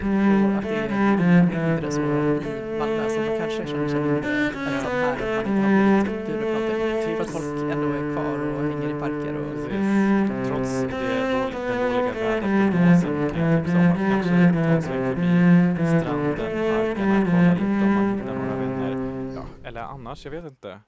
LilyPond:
\new Staff \with { instrumentName = "cello" } { \time 4/4 \tempo 4 = 99 g4 a8 g8 f8 e8 d4 | a2 d4 d'8 cis'8 | b8 a8 g4 a2 | d1 |
g4 c4 c'4 b4 | a8 g8 f8 d8 e8 f8 g8 f8 | e8 c8 f4 e8 d8 a4 | g8 f8 g4 c2 | }